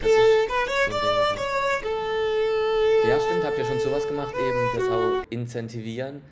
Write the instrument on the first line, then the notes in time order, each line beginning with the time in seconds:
violin
0.01 A4
0.49 B4
0.67 C#5
0.90 D5
1.36 C#5
1.83 A4
4.33 B4
4.77 F#4